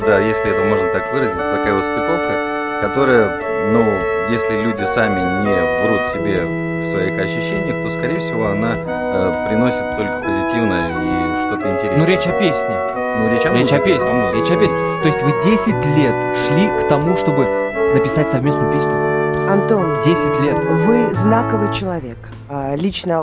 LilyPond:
<<
  \new Staff \with { instrumentName = "trumpet" } { \time 4/4 \tempo 4 = 88 e''2 fis''2~ | fis''4 e''2 fis''4 | dis''4 e''2.~ | e''4 fis''2 gis''4 |
fis''4 e''2 dis''4 | e''8 dis''8 cis''2 b'4~ | b'4 e''2 d''4~ | d''4 cis''4 b'4 a'4 | }
  \new Staff \with { instrumentName = "horn" } { \time 4/4 cis''2 d''2~ | d''4 cis''2. | b'1~ | b'1~ |
b'4 cis''2 b'4~ | b'2 ais'4 fis'4~ | fis'4 b'4 a'8 e'8 fis'4~ | fis'4 a'4 gis'4 e'4 | }
  \new Staff \with { instrumentName = "trombone" } { \time 4/4 a'1~ | a'2. fis'4~ | fis'4 gis'2.~ | gis'4 dis'2 e'4 |
fis'4 gis'4 fis'2 | e'8 fis'8 gis'4 fis'8 e'8 d'4~ | d'2 cis'4 a4~ | a4 e'4 d'16 cis'16 d'8 cis'4 | }
  \new Staff \with { instrumentName = "tuba" } { \time 4/4 a2 d'2~ | d'4 a2 ais4 | b4 e2.~ | e4 b2 e'4 |
dis'4 cis'4 ais4 b8 ais8 | gis8 fis8 e4 fis4 b,4 | b8 a8 g4 a4 d4~ | d4 cis8 d8 e4 a,4 | }
>>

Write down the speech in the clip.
да, если это можно так выразить, такая вот стыковка– которая, ну, если люди сами не врут себе в своих ощущениях, то, скорее всего, она э, приносит только позитивное и что-то интересное. Ну, речь о песне. Ну, речь о речь музыке. О песне. О музыке речь о песне. То есть вы 10 лет шли к тому, чтобы написать совместную песню? Антон, 10 лет. Вы знаковый человек. А, лично